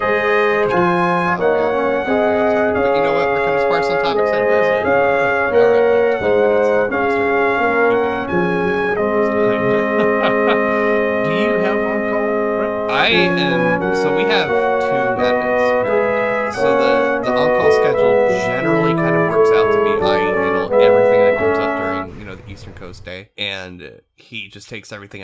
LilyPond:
<<
  \new Staff \with { instrumentName = "trumpet" } { \time 4/4 \tempo 4 = 87 dis''4 gis''4 fis''2 | f''2 dis''4 f''4 | fis''2 f''4. fis''8 | gis''4 dis''2.~ |
dis''2. gis''4 | fis''2 dis''4 e''4 | fis''4 dis''4 e''4. d''8 | cis''4 d''4 e''2 | }
  \new Staff \with { instrumentName = "horn" } { \time 4/4 c''2 cis''4 dis''4 | cis''2 c''4 cis''4~ | cis''4 c''4 gis'4 ais'4 | gis'1~ |
gis'2. cis''8 b'8 | ais'4 cis''4 b'2 | cis''4 b'2 a'8 gis'8 | a'2 b'4 a'4 | }
  \new Staff \with { instrumentName = "trombone" } { \time 4/4 gis'4 f'4 dis'8 cis'8 gis'4~ | gis'1 | ais'4 dis'4 cis'2~ | cis'4 c'2.~ |
c'2. cis'4~ | cis'4 fis'2 gis'4 | cis'4 fis'4 b4 e'4~ | e'4 d'8 cis'8 b4 cis'4 | }
  \new Staff \with { instrumentName = "tuba" } { \time 4/4 gis4 f4 ais4 c'4 | cis'2 gis4 cis'4 | ais4 gis4 cis'4 ais4 | f8 fis8 gis2.~ |
gis2. f4 | fis4 ais4 b4 gis4 | ais4 b8 a8 gis8 fis8 e4 | a8 gis8 fis4 gis4 a4 | }
>>